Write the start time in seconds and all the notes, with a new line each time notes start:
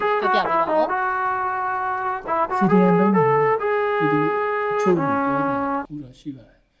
0.00 G#4
0.22 F#4
0.45 E4
0.67 D#4
0.88 F#4
2.26 E4
2.50 F#4
2.68 G#4
3.13 A4
3.59 G#4
4.96 C#4